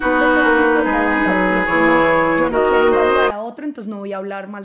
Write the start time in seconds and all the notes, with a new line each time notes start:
0.00 B3 D#4 F#4 B4
0.44 A#3
0.84 G#3 G#4
1.25 F#3
1.66 E3 E4 C#5
2.50 D#3 F#4 A#4 D#5
2.91 C5